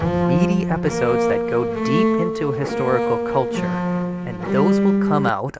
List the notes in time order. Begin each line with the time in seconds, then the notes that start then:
0.00 F3
0.89 A#3
1.74 A3
2.67 A#3
3.55 F3
4.46 G3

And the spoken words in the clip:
meaty episodes that go deep into historical culture. And those will come out